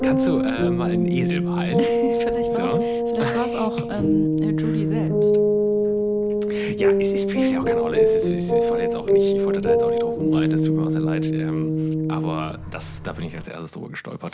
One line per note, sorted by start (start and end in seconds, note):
0.00 0.57 C4
0.58 1.70 F3
1.70 3.97 A#3
3.99 5.08 D#3
5.08 6.78 G#3
6.78 7.34 G3
7.34 7.63 C4
7.64 7.92 A#3
7.94 8.22 A3
8.22 8.48 F3
8.48 9.04 A#3
9.06 9.62 G3
9.65 10.16 A#3
10.16 12.42 D#3